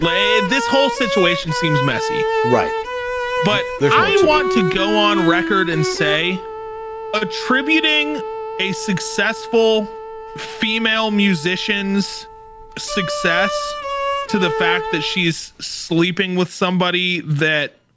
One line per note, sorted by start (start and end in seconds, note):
0.01 0.48 B4
0.48 0.95 A#4
0.95 1.43 C#5
1.47 1.90 B4
1.90 2.84 A4
2.84 3.79 B4
3.81 4.05 A4
4.05 4.29 G4
4.29 4.76 F#4
4.76 5.71 E4
5.71 5.95 F#4
5.96 6.19 G4
6.19 12.86 A4
12.87 13.82 D5
13.82 14.27 C#5
14.27 15.22 A4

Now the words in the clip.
Like, eh, this whole situation seems messy. Right. But There's I want to go on record and say attributing a successful female musician's success to the fact that she's sleeping with somebody that,